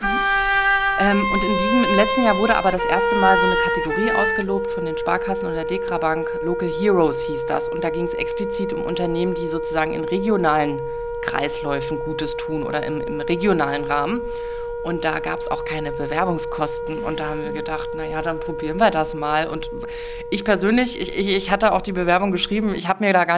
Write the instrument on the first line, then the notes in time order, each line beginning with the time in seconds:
oboe
0.01 G4
1.10 C5
2.77 A#4
3.88 A4
4.46 A#4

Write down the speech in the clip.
Mhm. Ähm, und in diesem, im letzten Jahr wurde aber das erste Mal so eine Kategorie ausgelobt von den Sparkassen und der Dekra Bank. Local Heroes hieß das. Und da ging es explizit um Unternehmen, die sozusagen in regionalen Kreisläufen Gutes tun oder im, im regionalen Rahmen. Und da gab es auch keine Bewerbungskosten. Und da haben wir gedacht, naja, dann probieren wir das mal. Und ich persönlich, ich, ich, ich hatte auch die Bewerbung geschrieben, ich habe mir da gar